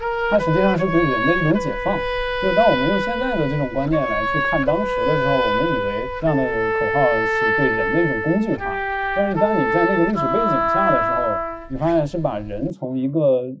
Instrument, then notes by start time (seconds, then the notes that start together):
oboe
0.00 A#4
0.38 B4
0.78 C#5
1.53 B4
3.91 C#5
4.66 B4
6.26 A4
8.59 G4
9.35 A4
10.13 E4